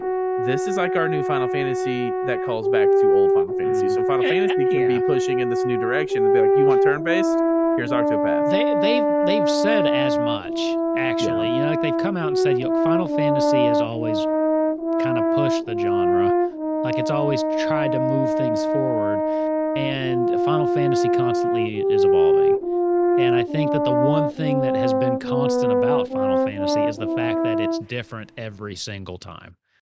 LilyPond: \new Staff \with { instrumentName = "horn" } { \time 4/4 \tempo 4 = 69 fis'2. g'4 | fis'2. g'4 | e'4 d'2. | e'2 fis'8 e'8 d'4 |
dis'4 e'4 f'4 dis'4~ | dis'2. f'4~ | f'4 g'4 f'4 d'4 | c'4 b4 c'8 d'8 e'4 | }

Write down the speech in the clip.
this is like our new Final Fantasy that calls back to old Final Fantasy." Mhm. So Final Fantasy can yeah. be pushing in this new direction and be like, "You want turn based? Here's Octopath." They they've they've said as much actually. You know, like they've come out and said, "Look, Final Fantasy has always kind of pushed the genre. Like it's always tried to move things forward, and Final Fantasy constantly is evolving." And I think that the one thing that has been constant about Final Fantasy is the fact that it's different every single time.